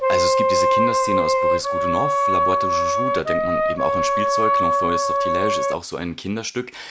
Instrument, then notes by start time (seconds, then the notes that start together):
saxophone
0.00 C5
1.61 C#5
3.24 D#5
3.75 C#5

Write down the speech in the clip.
Also es gibt diese Kinderszene aus Boris Godunov, La Boîte à Joujou, da denkt man eben auch an Spielzeug. L'Enfant est Sortilège ist auch so ein Kinderstück.